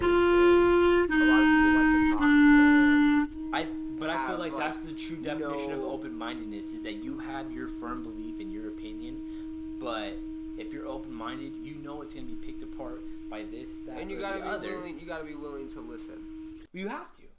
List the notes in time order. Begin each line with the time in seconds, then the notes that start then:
0.00 F4
1.08 D#4
2.18 D4
3.25 D#4